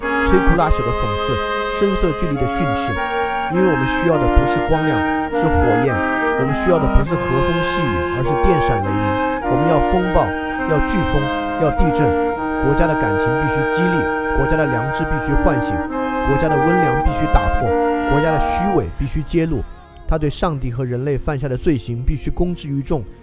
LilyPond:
<<
  \new Staff \with { instrumentName = "flute" } { \time 4/4 \tempo 4 = 102 cis''4 dis''2. | f''4 g''4 gis''4 f''4 | g''4 f''4 dis''2 | gis''2 g''4 gis''4 |
f''4 g''2 f''4~ | f''4 g''2.~ | g''2. gis''4 | g''4 f''2 g''4 | }
  \new Staff \with { instrumentName = "oboe" } { \time 4/4 gis'8 g'8 c''2. | cis''2 c''4 ais'4~ | ais'4. gis'8 g'4 gis'8 ais'8 | c''2 cis''4 c''4 |
ais'2 c''2 | ais'1~ | ais'2. c''4 | g'4 c''4 ais'2 | }
  \new Staff \with { instrumentName = "clarinet" } { \time 4/4 cis'4 gis'2.~ | gis'4 ais'4 dis'4 f'4 | dis'4 d'4 dis'8. c'4~ c'16 | f'2. dis'4 |
f'4 dis'2. | d'4 dis'2.~ | dis'1~ | dis'2 d'4 ais4 | }
  \new Staff \with { instrumentName = "bassoon" } { \time 4/4 ais4 gis2. | cis'4 ais4 c'4 d'4 | dis'4 ais4 c'8 ais8 gis8 g8 | f2 ais4 c'4 |
d'4 dis'4 c'4 gis4 | ais4 dis2.~ | dis4 dis'4 d'4 c'4 | ais4 gis4 ais4 dis4 | }
>>